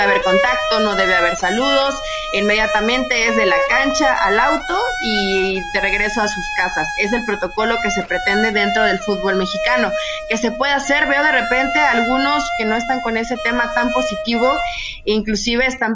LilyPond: \new Staff \with { instrumentName = "violin" } { \time 4/4 \tempo 4 = 130 b'8 cis''8 dis''4 e''4 fis''8 e''8 | dis''2. cis''4 | dis''4 e''4 fis''2 | gis''1~ |
gis''8 f''4 fis''4 f''4 dis''8~ | dis''2.~ dis''8 f''8~ | f''1~ | f''4 dis''2 f''4 | }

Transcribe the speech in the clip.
haber contacto, no debe haber saludos, inmediatamente es de la cancha al auto y de regreso a sus casas. Es el protocolo que se pretende dentro del fútbol mexicano. Que se puede hacer, veo de repente algunos que no están con ese tema tan positivo, e inclusive están